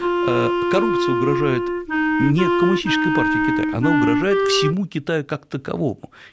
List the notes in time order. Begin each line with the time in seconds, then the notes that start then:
0.00 F4
1.86 D#4
2.34 F4
2.83 D#4
3.78 D4
4.27 G4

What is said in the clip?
э, коррупция угрожает не коммунистической партии Китая, она угрожает всему Китаю как таковому.